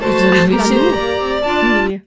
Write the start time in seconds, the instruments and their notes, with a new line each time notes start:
0.00 double bass A3, clarinet F#4, violin C5, oboe A5
0.48 double bass G3, clarinet G4, violin A#4, oboe A#5
0.73 double bass A3, violin C5
0.92 violin D5
0.98 double bass A#3
1.19 double bass C4
1.42 double bass D4, clarinet F4, oboe A5